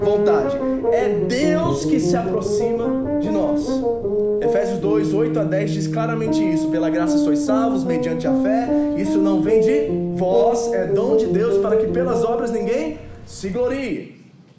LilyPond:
\new Staff \with { instrumentName = "tuba" } { \time 4/4 \tempo 4 = 149 gis4 cis'8 c'8 ais8 gis8 fis8 f8 | cis8 dis8 f8 fis8 gis8 ais8 c'8 d'8 | dis'8 d'8 c'8 ais8 gis4 ais4 | dis2.~ dis8 dis'8~ |
dis'4. d'4 c'4 b8~ | b8 c'4 d'4 dis'4 a8~ | a8 f4 ais4. g8 a8 | f8 g8 a8 f8 ais2 | }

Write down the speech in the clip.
vontade. É Deus que se aproxima de nós. Efésios 2, 8 a 10 diz claramente isso: pela graça sois salvos, mediante a fé, isso não vem de vós, é dom de Deus, para que pelas obras ninguém se glorie.